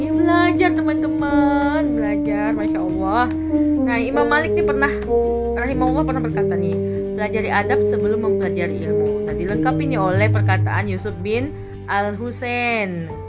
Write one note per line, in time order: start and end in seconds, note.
0.00 1.26 D#4
1.28 2.54 D4
2.55 3.49 D#4
3.49 3.76 D4
3.76 4.08 C4
4.13 4.43 A#3
4.43 5.06 G#3
5.06 5.70 A#3
5.71 6.32 D#3
6.32 7.58 G3
7.62 8.22 G#3
8.22 8.83 G3
8.83 9.46 G#3
9.50 10.13 D#3
10.13 10.76 G#2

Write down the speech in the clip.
Ya belajar teman-teman. Belajar masya Allah. Nah Imam Malik nih pernah rahimahullah pernah berkata nih pelajari adab sebelum mempelajari ilmu. Nah dilengkapi nih oleh perkataan Yusuf bin Al Husain